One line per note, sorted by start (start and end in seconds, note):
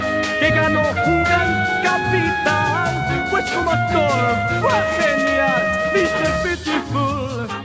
0.00 0.92 D#5
0.95 1.37 F5
1.37 1.83 F#5
1.83 2.74 G#5
2.74 3.67 F#5
3.69 4.61 F5
4.61 6.45 D#5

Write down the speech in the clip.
que ganó un gran capital, pues como actor fue genial, Mr. Pitiful.